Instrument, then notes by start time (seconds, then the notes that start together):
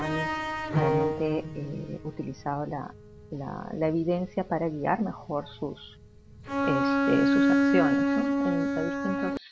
double bass
0.00 D#4
0.74 D#3
1.42 G#3
6.47 C#4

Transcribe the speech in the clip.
han realmente eh, utilizado la, la, evidencia para guiar mejor sus, este, sus acciones ¿no? en, a distintos